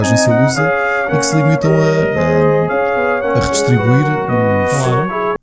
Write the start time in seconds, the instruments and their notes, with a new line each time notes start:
0.00 tuba C4, trombone D#4, horn D#5, trumpet G#5
0.29 trumpet F#5
0.54 tuba C#4, trombone G#4, horn C#5, trumpet F5
1.07 tuba A#3, trombone C#4, trumpet F#5
1.32 trumpet F5
1.61 tuba G3, trombone A#4, trumpet D#5
2.14 tuba G#3, trombone G#4, horn C5
2.66 tuba C#4, horn C#5, trumpet F5
2.95 tuba B3
3.21 tuba A#3, trombone C#4, trumpet F#5
3.52 tuba G#3
3.77 tuba F#3, trombone F#4, horn B4
4.02 horn A#4
4.28 tuba B3, horn B4, trumpet D#5
4.82 tuba F#3, horn A#4, trumpet C#5
5.08 trombone E4, horn G#4